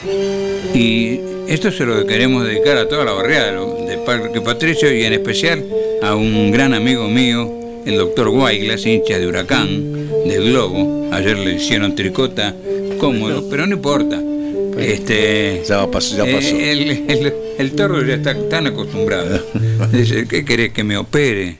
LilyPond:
\new Staff \with { instrumentName = "tuba" } { \time 4/4 \tempo 4 = 95 g4 fis2 g4 | a4 ais2~ ais8 a8 | g4 a4 ais2~ | ais8 a8 g4 a4 d4 |
a4 d'2 fis4 | g2 d'4 g4 | a4 b8 cis'8 d'4 a4 | d4 gis4 a4 a,4 | }